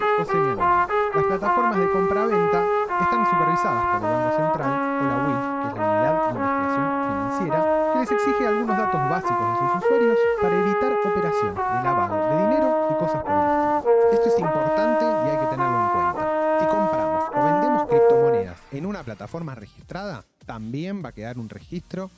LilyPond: \new Staff \with { instrumentName = "trombone" } { \time 4/4 \tempo 4 = 104 gis'8 g'8 f'8 gis'8 g'8 f'8 g'4 | gis'4 f'2 dis'4 | cis'2 dis'4 cis'4~ | cis'4 dis'4 gis'4 fis'4 |
f'4 ais'4 gis'2 | fis'8 f'8 dis'2 d'4 | ais4 dis'2 f'4 | dis'2 d'4 ais4 | }